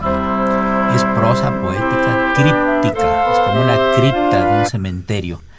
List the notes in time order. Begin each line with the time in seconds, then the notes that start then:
0.00 C3 G3 E4 C5
1.73 C4 E4 G4
2.33 B3 D4 D5
2.65 E5
2.92 A3 A4 C5 F5
3.23 B3
3.50 C4 G4 E5
4.10 D4 F4 F5
4.39 B4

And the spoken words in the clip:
nada. Es prosa poética críptica, es como una cripta de un cementerio